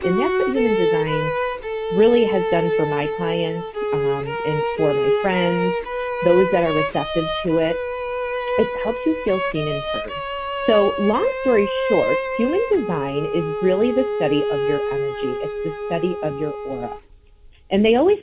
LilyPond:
\new Staff \with { instrumentName = "violin" } { \time 4/4 \tempo 4 = 113 fis'4 a'4 b'4 a'4~ | a'2. gis'4 | ais'4 gis'4 ais'4 b'4~ | b'8 cis''8 dis''4 b'2~ |
b'4. cis''8 dis''4 cis''4~ | cis''4 c''2. | gis'1~ | gis'1 | }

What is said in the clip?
And that's what human design really has done for my clients um, and for my friends, those that are receptive to it. It helps you feel seen and heard. So, long story short, human design is really the study of your energy. It's the study of your aura. And they always